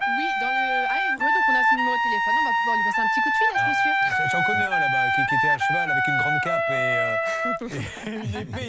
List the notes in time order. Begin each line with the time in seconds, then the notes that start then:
0.00 G5
1.18 A5
1.77 A#5
2.93 A5
3.53 G5
4.10 F#5
4.70 G5
5.28 A5
5.59 G5
5.86 F#5
6.45 E5